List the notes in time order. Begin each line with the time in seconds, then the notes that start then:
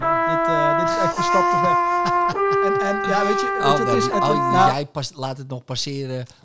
0.01 E4
1.16 F4
2.35 G4
4.11 F4